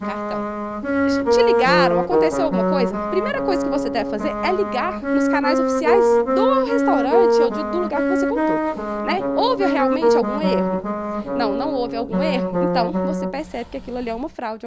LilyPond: \new Staff \with { instrumentName = "bassoon" } { \time 4/4 \tempo 4 = 144 gis2 cis'4 ais4 | f4 dis8 cis8 fis4 gis4 | cis2 gis2 | cis'4 c'4 ais4 c'4 |
cis'4 ais4 gis4 cis'4 | dis'4 gis4 cis4 cis'8 c'8 | ais8 gis8 fis4 gis4 cis4~ | cis4 fis4 f4 fis4 | }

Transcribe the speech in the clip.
cartão te ligaram, aconteceu alguma coisa, a primeira coisa que você deve fazer é ligar nos canais oficiais do restaurante ou de, do lugar que você comprou. Né? Houve realmente algum erro? Não, não houve algum erro? Então você percebe que aquilo ali é uma fraude,